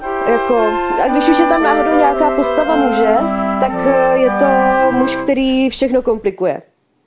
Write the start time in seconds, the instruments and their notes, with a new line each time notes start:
0.00 bassoon E4, clarinet G4, oboe C5, flute G5
0.54 clarinet F4, bassoon F4, flute A5
1.04 bassoon B3, clarinet D4, oboe D5, flute G5
1.57 bassoon A3, clarinet G4, flute F5
1.88 bassoon B3
2.12 bassoon C4, oboe C5, flute E5
2.39 bassoon B3
2.63 bassoon A3, clarinet C4, flute F5
3.13 bassoon G3, oboe E4, flute E5
3.68 bassoon F3, oboe A4, flute D5
4.21 bassoon G3, clarinet B3, oboe G4
4.76 bassoon C3, clarinet E4, flute C5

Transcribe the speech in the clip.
jako, a když už je tam náhodou nějaká postava muže, tak eh, je to muž, který všechno komplikuje.